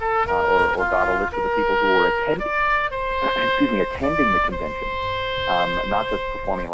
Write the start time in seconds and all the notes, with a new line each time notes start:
0.00 A4
0.26 A#4
0.77 F4
1.32 A#4
2.39 D5
2.90 C5
4.02 D5
4.51 C5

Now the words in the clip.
uh, or, or got a list of the people who were attending, excuse me, attending the convention, um, not just performing and